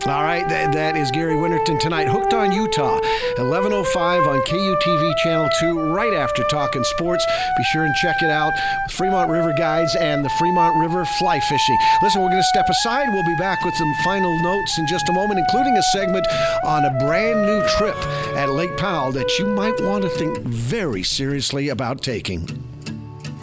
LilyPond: \new Staff \with { instrumentName = "flute" } { \time 4/4 \tempo 4 = 94 g'2 a'4 g'4 | a'4 b'4 c''4 d''4 | e''4 d''2 e''8 fis''8 | g''2 fis''8 e''4. |
a''4 gis''4 a''4 fis''4 | gis''4 a''2 gis''4 | fis''4 e''4 fis''8 e''8 dis''4 | cis''2 b'2 | }